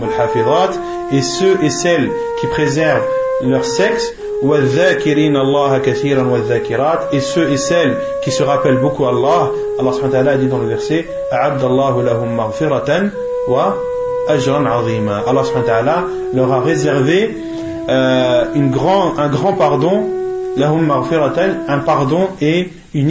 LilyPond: \new Staff \with { instrumentName = "horn" } { \time 4/4 \tempo 4 = 87 a'4 f'2 ais'4 | c''4 ais'4 gis'2~ | gis'2 cis''2 | c''4 gis'2. |
cis''2. b'4~ | b'2 ais'4 fis'4~ | fis'4 e'2. | fis'2 e'2 | }